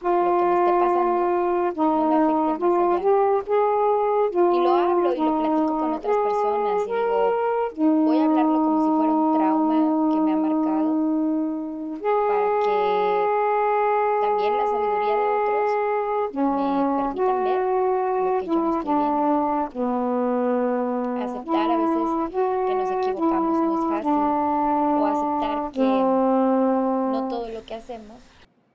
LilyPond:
\new Staff \with { instrumentName = "saxophone" } { \time 4/4 \tempo 4 = 70 f'2 dis'4 f'8 g'8 | gis'4 f'4 dis'4 gis'4 | ais'4 dis'2.~ | dis'2 gis'2~ |
gis'2. cis'4 | fis'4. e'8 d'4 b4~ | b4 e'4 fis'4 e'4 | d'2 c'2 | }